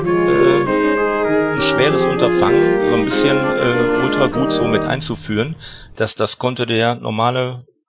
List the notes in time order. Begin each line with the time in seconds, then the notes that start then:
0.00 F3 G#3 F4 C#5
0.34 G3 A#3
0.64 G#3 C4 D#4 C5
0.80 C#4
0.95 D#4 G#4
1.24 D#3 A#4
1.54 C#4 G4
1.86 F3 C4 G#4
2.15 D4 F4
2.34 C4
2.45 G3 A#3 G4
2.79 D#4
3.09 G#3 C4 F4
3.41 D4
3.55 C4
3.71 A#3 D4
4.02 G#3
4.29 D#3 G3 A#3 D#4